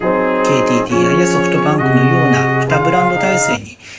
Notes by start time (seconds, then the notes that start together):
0.00 F#3 C4 D#4 G#4
0.89 F3 C#4 G#4 C#5
1.77 C3 F#4 D#5
2.68 C#3 F4 F5
3.14 D#4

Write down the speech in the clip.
KDDI やソフトバンクのような2ブランド体制に